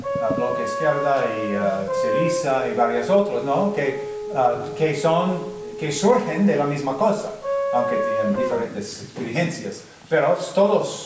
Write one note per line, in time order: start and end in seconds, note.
0.02 1.86 C#5
1.86 2.48 C5
2.48 7.41 G#4
7.41 8.34 C#5
8.34 8.50 C5
8.50 8.65 A#4